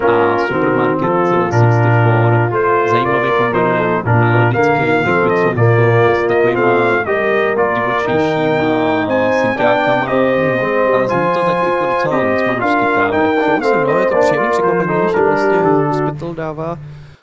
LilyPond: <<
  \new Staff \with { instrumentName = "trumpet" } { \time 4/4 \tempo 4 = 119 ais'2 a'4 ais'4~ | ais'4 c''4 d''4 c''4 | ais'4 f''4. dis''8 d''4~ | d''8 dis''8 f''4 dis''4 d''4 |
g''2 gis''4 g''4 | dis''2 gis''2 | dis''4 f''4 g''4 f''8 dis''8 | d''4 c''4 ais'4 a'4 | }
  \new Staff \with { instrumentName = "horn" } { \time 4/4 f'4 fis'4 f'2~ | f'2~ f'8 ais'4 a'8 | f'4 ais'4 a'4 f'4~ | f'2 ais'2~ |
ais'2 c''4 d''4 | c''1~ | c''4 ais'2 c''4~ | c''8 ais'4 a'4 g'4 fis'8 | }
  \new Staff \with { instrumentName = "trombone" } { \time 4/4 cis'4 c'2 d'4~ | d'4 f'2 dis'4 | d'4 ais4 c'4 ais4~ | ais4 c'4 g'4 f'4 |
dis'2. d'4 | g'4 c'4 f'2 | g'4 f'4 dis'8 d'8 c'4 | d'8 f'4 dis'8 d'2 | }
  \new Staff \with { instrumentName = "tuba" } { \time 4/4 ais4 dis4 f4 ais,4~ | ais,4 a4 ais4 f4 | ais,4 d8 dis8 f4 ais,4 | ais4 a4 g4 ais4 |
dis4 dis'4 c'4 b4 | c'4 gis8 g8 f4 f'4 | c'4 d'4 dis'4 a4 | ais4 f4 g4 d4 | }
>>